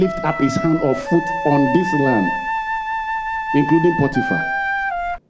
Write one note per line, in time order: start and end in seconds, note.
0.01 1.03 E5
1.03 4.14 A5
4.14 4.90 G5
4.90 5.16 F5